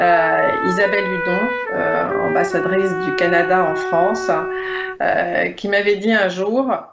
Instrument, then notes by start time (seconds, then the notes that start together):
trumpet
0.00 A4
0.82 B4
1.66 A4
2.09 G4
2.50 F#4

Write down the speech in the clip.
Isabelle Hudon, ambassadrice du Canada en France, qui m'avait dit un jour,